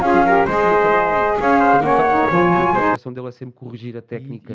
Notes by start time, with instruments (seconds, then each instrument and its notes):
0.00 double bass C#4, saxophone F4, trumpet G#4, flute F5
0.25 saxophone G4, trumpet A#4
0.46 double bass G#3, saxophone G#4, trumpet C5, flute D#5
1.40 double bass C#4, trumpet C#5, flute F5
1.59 trumpet C5
1.80 double bass A#3, saxophone C#4, trumpet C#5, flute F#5
2.09 saxophone D#4
2.30 double bass F3, saxophone F4, flute G#5
2.53 double bass F#3
2.72 double bass G#3, saxophone D#4, trumpet C5